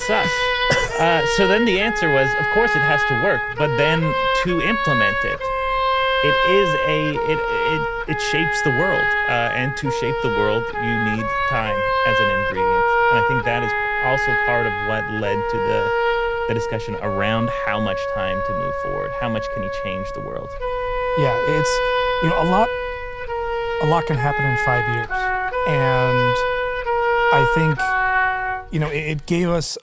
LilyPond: \new Staff \with { instrumentName = "oboe" } { \time 4/4 \tempo 4 = 67 b'4 ais'4 gis'2 | ais'8 c''8 cis''4 c''2 | ais'4 gis'2 ais'4 | gis'8 cis''8 c''4 ais'4 gis'4~ |
gis'4 ais'2 cis''4~ | cis''2. b'4~ | b'2 ais'4 gis'4 | fis'8 b'4. ais'4 fis'4 | }